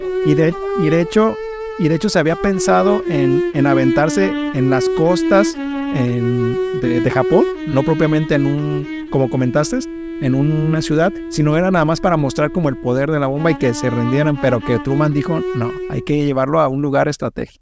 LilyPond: \new Staff \with { instrumentName = "viola" } { \time 4/4 \tempo 4 = 119 fis'4 g'4 a'2~ | a'8 g'8 fis'4 f'4 e'4 | d'4 fis'4 e'4 cis'4 | fis'4. e'8 fis'4 dis'4~ |
dis'8 e'8 fis'8 dis'8 e'2~ | e'1~ | e'2~ e'8 cis'8 d'4~ | d'8 cis'8 d'8 e'8 fis'2 | }